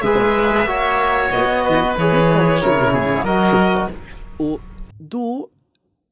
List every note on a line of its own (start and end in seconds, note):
0.00 0.65 G#3
0.00 0.67 G#4
0.00 0.68 B4
0.00 1.29 E5
0.65 1.30 A#3
0.65 1.96 F#4
0.65 1.64 C#5
1.30 1.95 B3
1.30 1.95 D#5
1.64 2.60 B4
1.97 2.62 E3
1.97 2.61 G#4
1.97 3.25 C#5
2.61 3.22 C#3
2.61 3.26 E4
2.61 2.92 A#4
2.92 3.24 G#4
3.22 3.87 F#3
3.22 3.91 F#4
3.22 3.88 A#4
3.22 3.89 D#5